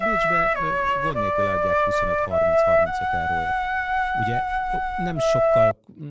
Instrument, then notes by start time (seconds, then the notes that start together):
flute
0.00 E5
0.55 C#5
1.14 D5
2.30 E5
2.85 F#5
5.15 E5